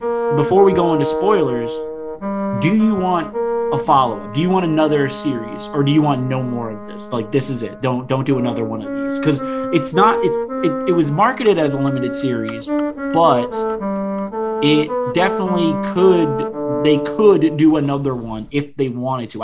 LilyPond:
\new Staff \with { instrumentName = "bassoon" } { \time 4/4 \tempo 4 = 109 ais4 dis2. | g4 gis4 ais4 gis4~ | gis1~ | gis2. cis4 |
cis'4 c'4 ais4 c'4 | gis4 cis'2 d'8 cis'8 | b8 a8 g4 a4 b8 a8 | g4 a4 d2 | }